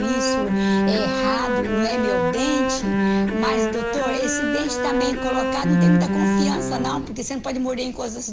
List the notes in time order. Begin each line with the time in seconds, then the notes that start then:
0.00 C4
0.48 G3
0.96 C4
1.41 B3
1.66 A3
1.89 B3
2.34 C4
2.81 G3
3.29 A3
3.74 A#3
3.99 C4
4.21 D4
4.66 B3
5.15 C4
5.62 F3
6.06 G3
6.56 C3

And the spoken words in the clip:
isso é errado, não é meu dente. Mas, doutor, esse dente também colocado não tem muita confiança confiança não, porque você não pode morder em coisas